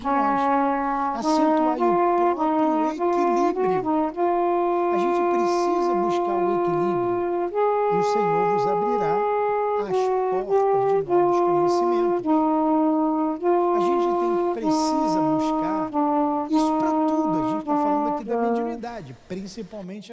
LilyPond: \new Staff \with { instrumentName = "saxophone" } { \time 4/4 \tempo 4 = 102 cis'2 dis'4 f'4 | dis'4 f'4 fis'8 dis'8 f'4~ | f'1~ | f'8. gis'2.~ gis'16~ |
gis'8. fis'4 g'4 f'4~ f'16~ | f'8. dis'2 f'4~ f'16~ | f'8. dis'2~ dis'16 d'4 | dis'2 d'4 ais4 | }